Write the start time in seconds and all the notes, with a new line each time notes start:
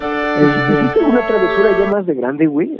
0.00 D4 A4 D5 F#5
0.97 A3 C#5 E5
1.46 G4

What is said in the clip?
¿Hiciste alguna travesura ya más de grande, güey?